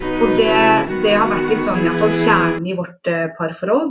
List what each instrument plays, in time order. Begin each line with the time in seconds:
0.00 cello B2, viola F#3, violin D#4 B4
0.43 cello C#3, violin E4
0.86 cello D#3, viola B3, violin F#4
1.71 cello E3, violin E4 G#4